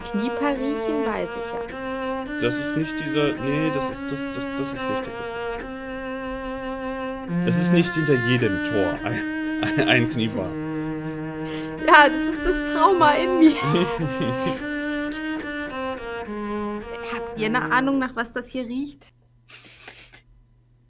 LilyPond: \new Staff \with { instrumentName = "cello" } { \time 4/4 \tempo 4 = 107 ais4 a4 ais4 c'4 | d'4 dis'4 c'4 cis'4~ | cis'8 c'8 ais4 c'2~ | c'4 f4 f'4 d'4 |
dis'2 dis2~ | dis4 dis'4 d'4 c'4 | ais4 c'4 d'4 dis'8 d'8 | c'8 ais8 gis4 ais4 dis4 | }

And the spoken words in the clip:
Knieper riechen, weiß ich ja. Das ist nicht dieser. Nee, das ist, das, das, das ist nicht der Geruch. Es ist nicht hinter jedem Tor ein, ein, ein Kniebar. Ja, das ist das Trauma in mir. Habt ihr eine Ahnung, nach was das hier riecht?